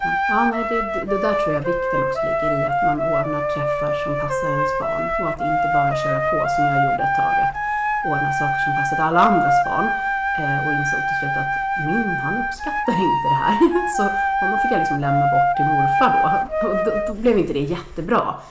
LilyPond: \new Staff \with { instrumentName = "flute" } { \time 4/4 \tempo 4 = 112 g''4 e''4 d''4 c''4 | e''4 f''8 e''8 d''2 | c''4 e''4 f''4 dis''4 | f''4 g''4 gis''4 g''4~ |
g''4 f''4 g''2~ | g''2.~ g''8 gis''8 | ais''4. gis''8 g''2 | f''4 g''4.~ g''16 dis''4~ dis''16 | }